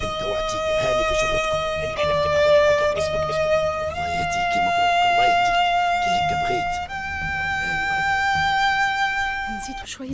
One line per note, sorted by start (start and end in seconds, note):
0.00 1.96 D#5
1.97 2.95 D5
2.95 3.93 D#5
3.93 6.88 F5
6.88 9.83 G5